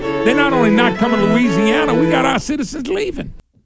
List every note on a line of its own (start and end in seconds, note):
0.00 0.25 C#3
0.00 0.96 E4
0.00 0.47 A4
0.00 0.48 C#5
0.28 0.51 D3
0.49 0.71 E3
0.49 0.73 G#4
0.49 0.94 B4
0.71 0.95 F#3
0.71 0.98 A4
0.94 1.18 G#3
0.94 1.43 B3
0.94 1.45 B4
0.94 1.41 E5
1.18 1.41 E3
1.41 1.86 A3
1.41 1.66 C#4
1.41 2.40 A4
1.41 1.88 C#5
1.67 1.90 D4
1.86 2.33 E3
1.86 2.37 E4
1.86 2.36 B4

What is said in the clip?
they're not only not coming to Louisiana, we got our citizens leaving.